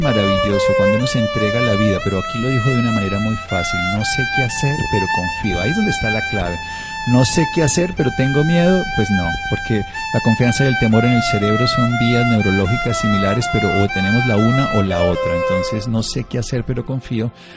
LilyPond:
\new Staff \with { instrumentName = "violin" } { \time 4/4 \tempo 4 = 121 d''4 c''4 d''2 | e''2. f''4 | g''4 a''2 g''4~ | g''4 a''2. |
g''1 | a''4 g''4 f''4 e''4 | f''4 g''8 f''8 e''4 f''4 | g''4 e''4 d''8 c''4. | }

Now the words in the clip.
maravilloso cuando uno se entrega a la vida, pero aquí lo dijo de una manera muy fácil. No sé qué hacer, pero confío. Ahí es donde está la clave. No sé qué hacer, pero tengo miedo. Pues no, porque la confianza y el temor en el cerebro son vías neurológicas similares, pero o tenemos la una o la otra. Entonces, no sé qué hacer, pero confío.